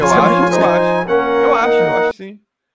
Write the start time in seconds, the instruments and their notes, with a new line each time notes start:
0.00 tuba F3, trombone F4, horn C#5, trumpet G#5
0.50 trombone D#4, horn C5
1.06 tuba A#3, trombone C#4, horn A#4, trumpet F#5
1.61 trombone D#4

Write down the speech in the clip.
Eu acho, eu acho. Eu acho, é. eu acho sim.